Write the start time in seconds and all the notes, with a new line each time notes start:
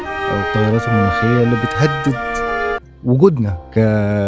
0.00 G4 D#5 G5
0.06 D#4
0.39 G#4
0.72 A#3 A#4 D5 F5
1.42 D#4 D#5 G5
2.11 A#3 D5 F5
2.46 G#4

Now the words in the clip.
أو التغيرات المناخية اللي بتهدد وجودنا ك...